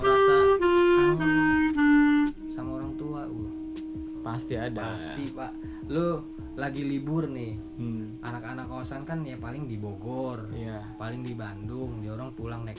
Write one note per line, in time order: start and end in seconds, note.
0.02 0.59 G4
0.59 1.16 F4
1.17 1.74 D#4
1.74 2.31 D4
2.31 12.68 D#4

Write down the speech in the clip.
rasa kangen sama orang tua uh Pasti ada. pasti pak lu lagi libur nih Hmm. anak-anak kosan kan ya paling di Bogor Iya. paling di Bandung dia orang pulang naik